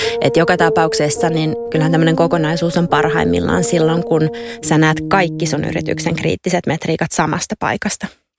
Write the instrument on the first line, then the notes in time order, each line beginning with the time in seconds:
tuba
0.00 A#3
0.57 A3
1.15 A#3
1.73 C4
2.31 C#4
2.90 A3
3.49 A#3
4.62 D#3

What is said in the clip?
Et joka tapauksessa niin kyllähän tämmöinen kokonaisuus on parhaimmillaan silloin, kun sä näet kaikki sun yrityksen kriittiset metriikat samasta paikasta.